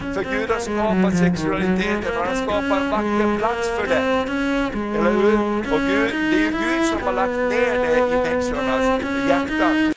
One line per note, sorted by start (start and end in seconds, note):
0.00 0.22 C#4
0.24 0.46 C4
0.47 0.66 A#3
0.66 0.89 G#3
0.89 1.11 F#3
1.12 1.34 F3
1.35 1.58 D#3
1.59 1.80 F#3
1.80 2.02 G#3
2.02 2.25 A#3
2.26 2.48 C4
2.52 2.94 C#4
2.94 3.39 G#3
3.39 3.84 A#3
3.85 4.27 C4
4.27 4.72 C#4
4.73 5.63 G#3
5.64 6.09 C#4
6.10 6.52 D#4
6.52 6.97 E4
7.00 8.55 B3
8.55 9.00 C4
9.02 9.47 C#4
9.48 9.92 D#4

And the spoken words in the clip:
För Gud har skapat sexualiteten och han har skapat en vacker plats för den. Eller hur? Och Gud, det är ju Gud som har lagt ner det i människornas hjärtan.